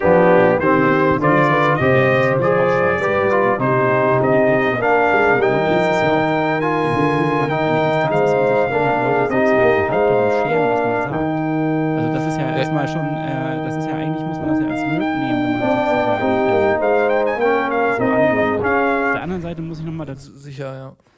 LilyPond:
<<
  \new Staff \with { instrumentName = "trumpet" } { \time 4/4 \tempo 4 = 100 g'4 c''4 d''4 dis''4 | d''2 c''4 dis''4 | f''4 g''2 gis''4~ | gis''8 g''4 f''2 dis''8~ |
dis''8 f''2 g''4.~ | g''1~ | g''8 f''8 g''2. | f''8 g''16 gis''16 g''8 f''8 dis''4 f''4 | }
  \new Staff \with { instrumentName = "horn" } { \time 4/4 d'4 g'4 c''8 b'8 c''4~ | c''4 b'4 g'2 | ais'1~ | ais'4. c''4 ais'8 gis'8 g'8~ |
g'8 c''4 ais'2~ ais'8~ | ais'1~ | ais'2 d''4 g'4 | c''4 ais'4. gis'4. | }
  \new Staff \with { instrumentName = "trombone" } { \time 4/4 b4 c'4 f'4 g'4 | gis'4 g'8 f'8 dis'2 | d'4 dis'2 f'4~ | f'8 dis'2 d'4 dis'8~ |
dis'4. d'4 dis'4.~ | dis'1~ | dis'2 d'4 dis'4~ | dis'4 cis'4 dis'4 cis'4 | }
  \new Staff \with { instrumentName = "tuba" } { \time 4/4 f4 dis4 d4 c4 | f4 g4 c4 c'4 | ais8 gis8 g8 f8 dis4. d8~ | d8 dis4 gis4 ais4 c'8 |
ais8 gis4 ais4 dis4.~ | dis1 | dis'4. d'8 c'8 b8 c'8 ais8 | gis4 ais4 c'4 cis'4 | }
>>